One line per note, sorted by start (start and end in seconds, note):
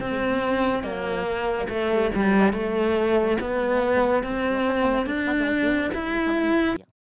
0.00 0.83 C4
0.83 1.67 A#3
1.68 2.10 A3
2.15 2.53 G3
2.53 3.37 A3
3.40 4.23 B3
4.23 5.06 C4
5.06 5.90 D4
5.94 6.76 E4